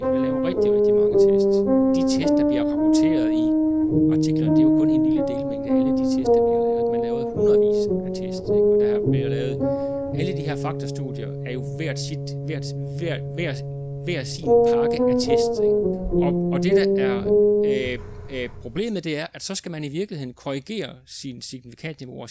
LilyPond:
\new Staff \with { instrumentName = "tuba" } { \time 4/4 \tempo 4 = 108 c'4 gis4 g4 c'4 | d'4 dis'2 dis4 | dis'4~ dis'16 cis'4 c'4 ais8.~ | ais4~ ais16 gis4 fis4 gis8.~ |
gis16 cis4 cis'4 cis4.~ cis16~ | cis1~ | cis2 ais4 b8 ais8 | gis8 fis8 f4 g4 gis4 | }